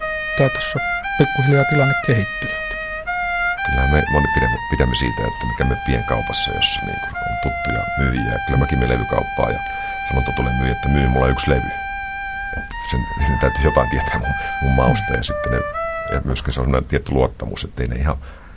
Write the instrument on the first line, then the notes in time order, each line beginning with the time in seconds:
trumpet
0.00 D#5
0.76 F5
1.03 G5
1.53 F5
2.02 D#5
3.06 F5
3.57 G5
4.06 A5
4.56 A#5
5.60 G5
7.13 F5
8.15 G5
12.71 A#5
13.19 A5
14.22 G5
15.27 D5
15.73 E5